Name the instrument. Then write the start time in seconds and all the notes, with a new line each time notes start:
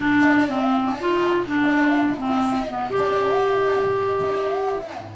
clarinet
0.00 D4
0.48 C4
1.00 F4
1.46 D4
2.17 C4
2.68 B3
2.90 G4